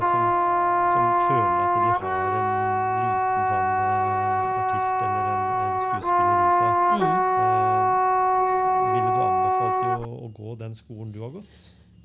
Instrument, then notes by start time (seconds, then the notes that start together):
trombone
0.00 F4
2.01 F#4
6.01 F4
7.00 F#4